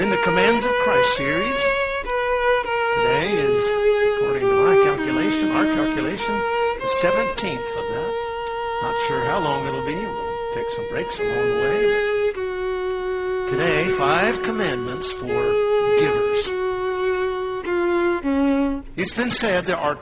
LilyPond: \new Staff \with { instrumentName = "violin" } { \time 4/4 \tempo 4 = 102 ais'4 b'4 cis''4. b'8~ | b'8 ais'4 gis'2 g'8~ | g'8 dis'2 ais'4 c''8~ | c''8 ais'2.~ ais'8~ |
ais'2. gis'4~ | gis'4 fis'2.~ | fis'2 gis'2 | fis'2 f'4 cis'4 | }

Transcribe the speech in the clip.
in the Commands of Christ series. Today is, according to my calculation, our calculation, the 17th of that. Not sure how long it'll be. We'll take some breaks along the way, but today, five commandments for givers. It's been said there are